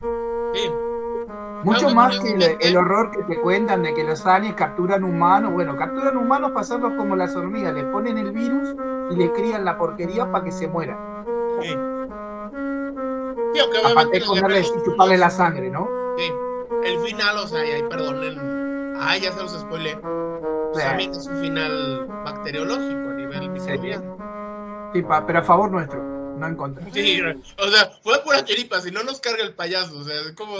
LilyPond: \new Staff \with { instrumentName = "bassoon" } { \time 4/4 \tempo 4 = 72 ais4. gis8 g4 gis4 | ais4 gis4 cis'4 c'4 | cis'4 c'4 cis'8 c'8 ais8 gis8 | fis4 gis8 ais8 c'8 gis8 cis'8 c'8 |
ais4 gis8 ais8 fis4 b4 | ais8 gis8 ais8 c'8 cis'4 gis4 | e8 dis8 cis8 cis'8 c'8 gis8 cis'4 | fis4 gis4 gis,4 cis4 | }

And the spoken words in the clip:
Sí. Mucho más que el, horror que te cuentan de que los aliens capturan humanos. Bueno, capturan humanos para hacerlos como las hormigas, les ponen el virus y le crían la porquería para que se muera. Sí. Sí, aunque obviamente. Aparte y chuparle la sangre, ¿no? Sí. El final, o sea, ahí perdonen. Ay, ya se los spoilé. También es un final bacteriológico a nivel microbiano. Sí, pero a favor nuestro, no en contra. Sí, o sea, fue pura chiripa, si no nos carga el payaso, o sea, es como